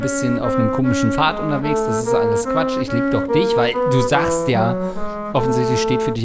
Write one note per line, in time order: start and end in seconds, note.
0.00 0.41 C#4
0.42 0.82 C4
0.82 1.23 C#4
1.26 1.61 G#3
1.61 2.02 A3
2.04 2.44 A#3
2.44 2.85 C4
2.86 3.27 C#4
3.27 3.68 A#3
3.72 4.10 B3
4.10 4.51 E3
4.53 4.94 F#3
4.94 5.34 G#3
5.34 6.16 A3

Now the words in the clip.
bisschen auf einem komischen Pfad unterwegs, das ist alles Quatsch, ich liebe doch dich, weil du sagst ja, offensichtlich steht für dich